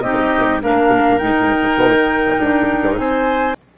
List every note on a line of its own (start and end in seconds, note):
0.00 0.60 C4
0.00 0.61 D#4
0.00 0.62 G4
0.00 0.59 D#5
0.61 1.19 A#3
0.61 1.20 D4
0.61 2.98 A#4
0.61 1.18 F5
1.18 1.78 D#4
1.18 3.55 D#4
1.18 2.94 G5
1.78 2.37 D#3
2.37 2.96 D4
2.98 3.55 C4
2.98 3.55 C5
2.98 3.55 G#5